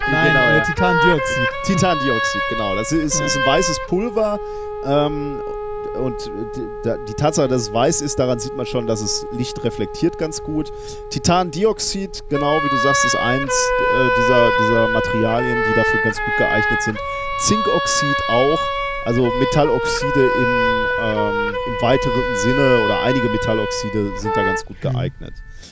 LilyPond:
\new Staff \with { instrumentName = "oboe" } { \time 4/4 \tempo 4 = 78 gis'4 ais'8 c''8 cis''2 | c''4 gis'2.~ | gis'1~ | gis'1 |
cis''4. b'2~ b'8 | a'4 gis'4 cis''2~ | cis''4 b'8 ais'8 b'4. ais'8 | b'2.~ b'8 a'8 | }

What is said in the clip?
Nein, Genau, äh, ja. Titandioxid. Titandioxid, genau. Das ist, Ja. ist ein weißes Pulver. Ähm, und die, Tatsache, dass es weiß ist, daran sieht man schon, dass es Licht reflektiert ganz gut. Titandioxid, genau wie du sagst, ist eins äh, dieser, dieser Materialien, die dafür ganz gut geeignet sind. Zinkoxid auch. Also Metalloxide im, ähm, im weiteren Sinne oder einige Metalloxide sind da ganz gut Mhm. geeignet.